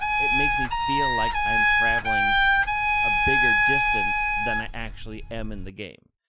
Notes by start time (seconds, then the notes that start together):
0.00 G#5
0.70 A#5
1.34 G#5
2.04 G5
2.66 G#5